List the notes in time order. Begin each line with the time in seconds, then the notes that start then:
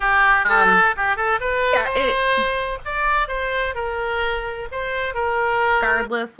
0.00 G4
0.48 A4
0.96 G4
1.16 A4
1.40 B4
1.84 C5
2.85 D5
3.28 C5
3.74 A#4
4.71 C5
5.14 A#4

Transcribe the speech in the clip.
Um, yeah, it. Regardless,